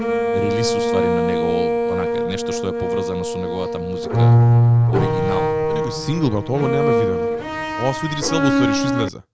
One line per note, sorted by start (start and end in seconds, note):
0.00 4.11 A#3
4.12 4.95 A#2
4.97 6.60 D#3
6.60 7.40 A#3
7.40 8.22 D#4
8.26 9.08 C#4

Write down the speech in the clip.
релиз уствари на него онака нешто што е поврзано со неговата музика оригинално. Има некој сингл брат, ова го немаме видено. Ова со Идри Селба уствари што излезе.